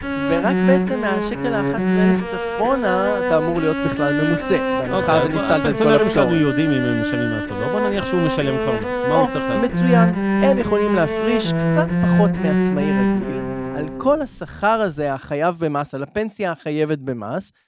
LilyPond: \new Staff \with { instrumentName = "cello" } { \time 4/4 \tempo 4 = 136 cis'4 fis4 gis4 cis4 | fis4 ais4 b2 | cis'4 d'4 c'4 b4 | cis'4 a4 d'2~ |
d'4 b4 c'4 a4 | b4 c'4 f4 g4 | gis4 a4 e4 f4 | fis4 g4 c2 | }